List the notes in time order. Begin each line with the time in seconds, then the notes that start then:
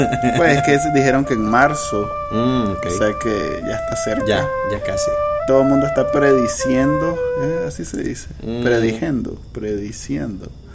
0.00 F5
1.23 D5
3.60 E5
4.19 C5
4.80 D5
5.39 E5
5.95 D5
6.59 C5
7.13 B4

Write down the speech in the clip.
Pues es que dijeron que en marzo, Mm, o sea que ya está cerca. ya, ya casi. Todo el mundo está prediciendo, eh, así se dice, Mm. prediciendo, prediciendo.